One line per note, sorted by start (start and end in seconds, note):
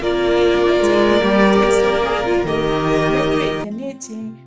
0.00 0.80 A#3
0.00 1.21 F4
0.00 3.64 A#4
0.00 2.45 D5
0.80 1.21 G#3
1.21 1.62 G3
1.21 2.02 G4
1.64 2.44 A#3
2.04 2.25 G#4
2.25 2.46 F4
2.44 3.64 D#3
2.44 3.64 G4
2.44 3.64 D#5